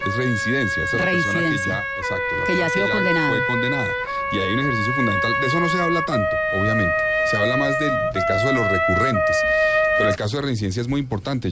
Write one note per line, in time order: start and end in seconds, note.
0.00 2.02 C#5
2.02 4.05 B4
4.05 6.09 C#5
6.10 8.14 D#5
8.14 9.13 E5
9.13 10.15 D#5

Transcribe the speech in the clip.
Es reincidencia, esa es la persona que Reincidencia. ya, exacto, la Que ya ha sido condenada. Fue condenada. Y hay un ejercicio fundamental. De eso no se habla tanto, obviamente. Se habla más del, del caso de los recurrentes. Pero el caso de reincidencia es muy importante.